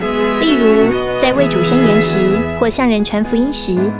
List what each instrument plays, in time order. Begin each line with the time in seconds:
0.00 cello G#3, viola B3, violin G#4 E5
0.46 cello A3, viola C#4, violin F#4
0.89 viola B3, cello B3, violin D#5
1.33 cello E3, violin G#4 E5